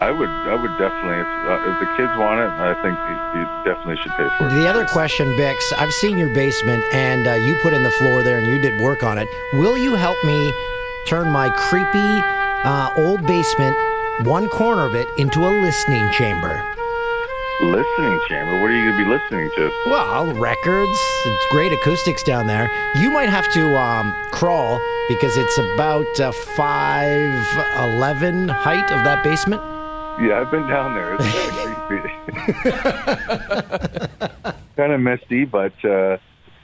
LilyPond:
\new Staff \with { instrumentName = "oboe" } { \time 4/4 \tempo 4 = 59 e'1 | fis'4 b'4 a'2~ | a'4 b'2 g'4~ | g'4 a'4 ais'4 gis'4~ |
gis'8 ais'8 c''8 ais'8 gis'4 ais'4 | c''2 gis'2 | ais'2 gis'2 | g'4 dis'2. | }